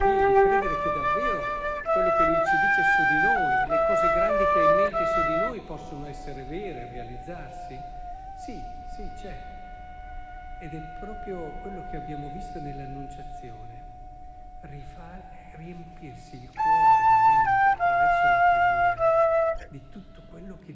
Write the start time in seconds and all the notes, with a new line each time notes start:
0.00 G4
0.61 D5
1.85 E5
2.45 G5
3.35 F#5
3.68 E5
4.28 D5
4.92 E5
5.50 F#5
16.57 A5
17.45 G5
17.79 F5
18.96 E5